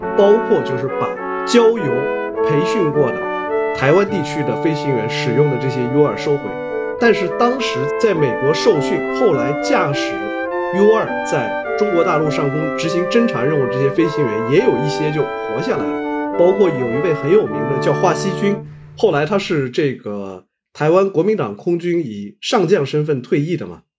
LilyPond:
<<
  \new Staff \with { instrumentName = "trumpet" } { \time 4/4 \tempo 4 = 103 fis'4. gis'8 a'4 b'4 | cis''4 d''4 e''4 fis''4~ | fis''1 | e''8 d''8 c''4 d''4 e''4 |
f''4 g''4 a''4 g''4 | f''4 e''4 d''2 | c''4 g''2 fis''4 | e''2 d''2 | }
  \new Staff \with { instrumentName = "horn" } { \time 4/4 cis'2 fis'4 e'4~ | e'4 fis'4 a'2~ | a'2. b'4~ | b'4 a'4. g'4. |
d''4. c''4. d''4~ | d''4. c''4. b'4 | a'4 g'4 a'2 | b'4 a'8 g'8 fis'2 | }
  \new Staff \with { instrumentName = "trombone" } { \time 4/4 a4. b8 cis'4 b4 | a4. d'4 cis'8 d'4~ | d'1 | e'2 d'4. c'8~ |
c'8 b8 g'4 f'4 d'4 | g'1 | e'4 d'4 e'4. d'8~ | d'8 cis'16 b16 cis'4 a2 | }
  \new Staff \with { instrumentName = "tuba" } { \time 4/4 fis2. gis4 | a4 fis4 a4 d4~ | d2 d'8 cis'8 b8 a8 | gis4 a4 b4 c'4 |
d'4 e'4 f'4 b4 | a8 b8 c'4 g2 | a4 b4 cis'4 d'4 | g4 a4 d2 | }
>>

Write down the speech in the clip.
包括就是把交由培训过的。台湾地区的飞行员使用的这些 U 二收回，但是当时在美国受训，后来驾驶 U 二在中国大陆上空执行侦察任务这些飞行员，也有一些就活下来了。包括有一位很有名的叫华西军，后来他是这个台湾国民党空军以上将身份退役的嘛，